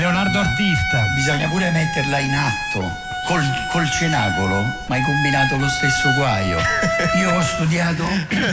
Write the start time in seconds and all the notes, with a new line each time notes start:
0.00 F#5
1.39 G#5
2.81 F#5
4.90 G#5
5.58 F#5
6.25 E5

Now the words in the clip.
Leonardo Artista. Bisogna pure metterla in atto. Col, col cenacolo ma hai combinato lo stesso guaio. Io ho studiato